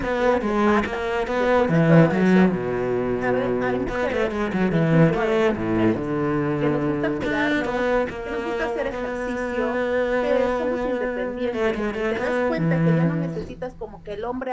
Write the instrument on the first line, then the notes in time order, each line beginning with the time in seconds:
cello
0.02 B3
0.41 G#3
0.85 A#3
1.27 B3
1.69 E3
2.11 F#3
2.51 B2
3.88 B3
4.11 A3
4.30 G#3
4.52 F#3
4.71 E3
5.13 A3
5.55 A2
5.95 D3
7.23 D4
7.64 B3
8.09 A#3
8.91 B3
11.53 A3
11.74 G#3
11.94 A3
12.17 B3
12.57 E3